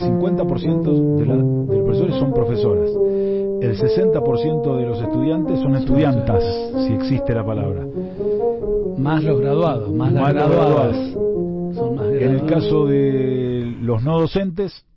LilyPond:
\new Staff \with { instrumentName = "tuba" } { \time 4/4 \tempo 4 = 143 f4. e8 d4 c4 | g4 c'8 ais8 gis4 g4~ | g4 a4 ais2 | dis'4 c'4 cis'4 ais4 |
c'4 cis'4 cis4 fis8 gis8 | ais8 gis8 fis8 dis8 gis4 cis8 dis8 | f8 fis8 gis8 ais8 c'8 gis8 f4 | ais8 gis8 g8 dis8 gis2 | }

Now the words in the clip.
50% de, la, de los profesores son profesoras, el 60% de los estudiantes son, estudiantas, si existe la palabra. Más los graduados, más, las graduadas. Son más En el caso de los no docentes,